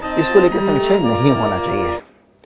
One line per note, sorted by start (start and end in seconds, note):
0.00 0.51 C4
0.00 0.25 D#4
0.00 1.00 D#5
0.00 0.50 A5
0.29 0.49 F4
0.49 0.76 G3
0.49 0.99 G4
0.49 2.00 A#5
0.78 0.99 A3
0.99 1.99 A#3
0.99 1.24 F4
0.99 2.00 D5
1.28 1.50 E4
1.50 2.00 F4